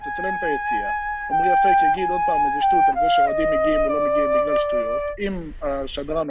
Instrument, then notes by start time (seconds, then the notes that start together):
flute
0.00 G#5
1.30 G5
1.96 G#5
2.61 G5
2.94 F5
3.26 D#5
3.88 D5